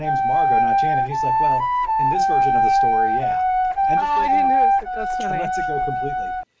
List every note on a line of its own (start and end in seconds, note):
0.00 1.07 G5
1.09 1.59 A5
1.59 1.86 B5
1.87 2.13 A5
2.13 3.19 G5
3.19 3.73 F#5
3.75 4.00 G5
4.00 4.27 A5
4.27 4.81 G5
4.83 6.43 F#5